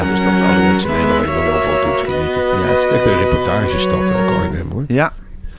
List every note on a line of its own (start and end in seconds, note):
0.00 0.83 F#3
0.00 0.82 C#4
0.00 0.82 A#4
0.00 0.83 F#5
0.83 1.24 G#3
0.83 1.28 B3
0.83 1.24 B4
0.83 2.09 E5
1.26 2.06 A#3
1.26 4.32 F#4
1.26 2.05 C#5
2.05 2.88 B3
2.05 4.11 B4
2.05 3.70 D#5
2.90 3.73 B2
3.70 4.57 F#3
3.70 4.52 C#5
4.12 4.53 A#4
4.32 4.53 E4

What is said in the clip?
Dat is dat ouderwetse Nederland waar je nog wel van kunt genieten. Juist. is echt een reportagestad ook, Arnhem hoor. Ja,